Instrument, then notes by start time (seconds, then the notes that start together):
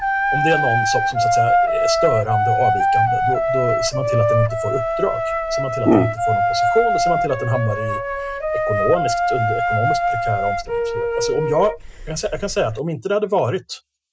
flute
0.00 G5
1.13 F5
1.66 E5
2.25 F#5
2.79 G5
3.07 F#5
3.34 E5
3.92 D5
4.48 E5
6.15 F5
7.28 C#5
8.40 D#5
8.95 F5
10.67 A#4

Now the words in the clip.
om det är någon som, som så att säga är störande och avvikande, då, då ser man till att den inte får uppdrag. Ser man till att mm. den inte får någon position, då ser man till att den hamnar i ekonomiskt, under ekonomiskt prekära omständigheter. Alltså om jag, jag kan, säga, jag kan säga att om inte det hade varit